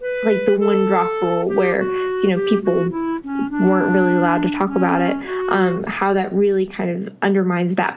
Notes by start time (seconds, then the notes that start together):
0.00 B4
0.58 A4
1.46 G4
1.76 F#4
2.32 G4
2.62 F#4
2.89 E4
3.23 C#4
3.49 D4
4.64 C#4
5.23 F#4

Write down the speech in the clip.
like the one drop rule where you know people weren't really allowed to talk about it um, how that really kind of undermines that